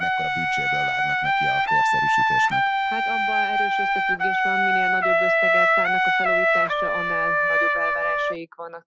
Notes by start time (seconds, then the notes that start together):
0.00 F#5
1.24 G5
1.66 A5
2.50 G5
4.19 F#5
5.02 E5
5.84 F#5
6.25 E5
6.68 D5